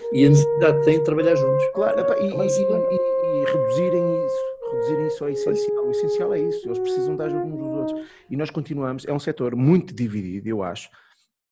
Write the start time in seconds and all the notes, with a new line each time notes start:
0.00 A#4
1.16 C5
1.72 C#5
2.31 C5
4.61 A#4
5.23 G#4
6.62 F#4
7.19 F4
7.48 D#4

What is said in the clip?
e a necessidade que têm de trabalhar juntos. Claro, é, e, e, e, e, reduzirem isso, reduzirem isso ao essencial, o essencial é isso, eles precisam da ajuda uns dos outros, e nós continuamos, é um setor muito dividido, eu acho,